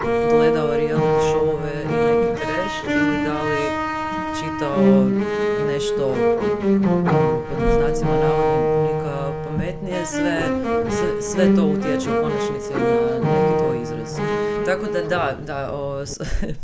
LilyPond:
\new Staff \with { instrumentName = "double bass" } { \time 4/4 \tempo 4 = 127 ais2 dis2 | ais4 dis'4 d'4 dis'4~ | dis'2 g4 gis4~ | gis4 ais8 gis8 g8 f8 dis4 |
ais4 dis2.~ | dis4 dis'8 d'8 c'8 ais8 gis4 | g4 c'8 ais8 gis4 ais4 | dis2 gis2 | }